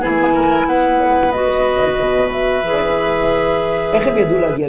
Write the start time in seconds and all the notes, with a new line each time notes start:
0.00 E3 E4 G#4 G#5
0.33 A#4
0.66 B3 B4 F#5
1.31 F#4 D#5
1.98 B2
2.31 E5
2.62 E3 G#4